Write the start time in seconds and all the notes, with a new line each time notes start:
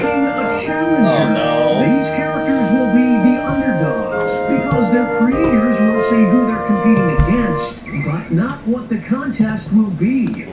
0.00 A#3 D4 A#4 F5
0.63 D#3 D#4 G5
2.31 D#4
3.19 D4
3.48 C4 C5
3.79 A#3
4.10 G#3 F5
4.68 A#3 D4 A#4
5.30 G4 C5 D#5
5.92 A3 F4
6.51 A#3 A#4 D5